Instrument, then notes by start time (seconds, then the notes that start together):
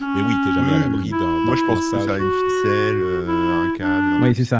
clarinet
0.00 C#4
1.08 E4
2.15 F#4
3.23 E4
3.78 D4